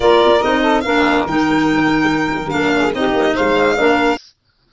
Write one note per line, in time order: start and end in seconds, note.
0.00 0.41 A#3
0.00 0.41 F4
0.00 0.61 A#4
0.00 0.42 D5
0.41 0.84 C4
0.41 0.83 D#4
0.41 0.80 D#5
0.61 0.82 A4
0.80 1.25 A#3
0.80 1.26 D4
0.80 2.73 A#4
0.80 1.22 F5
1.25 2.51 D#3
1.25 2.49 D#4
1.25 2.49 G5
2.49 2.94 A#3
2.49 2.91 D4
2.49 2.91 F5
2.77 2.95 G#4
2.92 3.13 C4
2.92 3.76 D#4
2.92 3.33 G4
2.92 3.36 D#5
3.13 3.34 A#3
3.33 3.78 G#3
3.33 3.75 C5
3.33 4.17 F5
3.76 4.17 A#3
3.76 4.17 D4
3.76 4.17 A#4